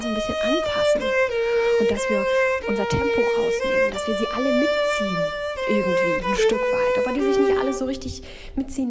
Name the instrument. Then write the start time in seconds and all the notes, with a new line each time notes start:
violin
0.00 D#5
0.64 D5
1.00 C5
1.29 A#4
1.95 C5
2.61 A#4
3.59 C5
3.93 D5
5.56 C5
6.21 B4
6.36 A4
6.52 B4
7.18 G4